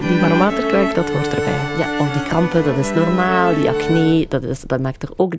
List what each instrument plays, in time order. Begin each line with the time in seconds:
0.00 cello G3, viola D4, violin B4 G5
0.45 cello A3, viola C#4, violin A4 E5
0.95 cello D3, viola D4, violin F#5
1.84 cello D4
2.07 cello C#4
2.33 cello B3, violin B4
2.57 cello A3
2.80 cello G3, violin E5
3.26 cello A3, viola C#4, violin A4
3.70 cello D3, viola A3, violin F#5